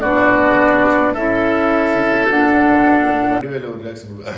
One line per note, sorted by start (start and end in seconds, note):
0.00 1.15 B3
0.00 1.17 D4
0.00 1.13 F#4
0.00 1.13 D5
1.13 2.29 C#4
1.13 2.30 E4
1.13 3.39 A4
1.13 2.27 E5
2.29 3.41 D4
2.29 3.41 F#5